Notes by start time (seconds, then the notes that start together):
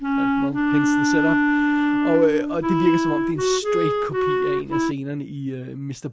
0.00 C#4
0.51 D4
2.59 E4
3.34 F#4
3.61 G#4
4.10 F#4
4.68 E4